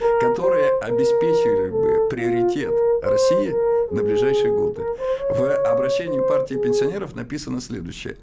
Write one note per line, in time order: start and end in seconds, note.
0.00 0.40 A#4
0.40 0.83 C5
0.87 1.70 A#4
1.70 2.13 A4
2.16 2.59 F4
2.59 3.02 A#4
3.02 3.45 C5
3.45 3.88 A#4
3.88 4.74 G#4
4.76 4.97 A#4
4.98 5.17 C5
5.17 6.04 C#5
6.05 6.48 C5
6.50 6.92 G#4